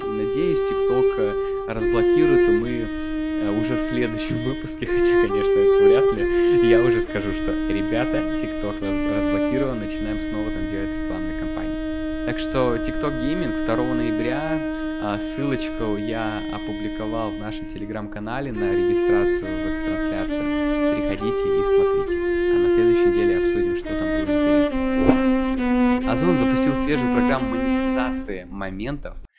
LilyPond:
\new Staff \with { instrumentName = "viola" } { \time 4/4 \tempo 4 = 68 g'2 f'4 dis'4~ | dis'4. f'8 g'4 f'4 | dis'2 d'4 dis'4~ | dis'1~ |
dis'1~ | dis'4 f'4 dis'4 d'4 | g'4 f'2 dis'8 d'8 | c'4 b8 c'4 b8 c'4 | }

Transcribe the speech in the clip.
И надеюсь, TikTok разблокирует, и мы Э, уже в следующем выпуске, хотя, конечно, это вряд ли, я уже скажу, что, ребята, TikTok разблокирован, начинаем снова там делать рекламные кампании. Так что TikTok Gaming 2 ноября, ссылочку я опубликовал в нашем телеграм-канале на регистрацию в эту трансляцию. Переходите и смотрите. А на следующей неделе обсудим, что там было интересно. Озон запустил свежую программу монетизации моментов